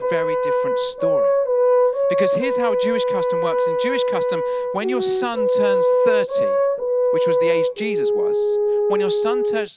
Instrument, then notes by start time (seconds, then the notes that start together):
horn
0.00 B4
0.98 C#5
1.45 B4
1.92 C#5
2.40 B4
4.80 F#4
5.33 B4
6.28 C#5
6.78 B4
7.76 G#4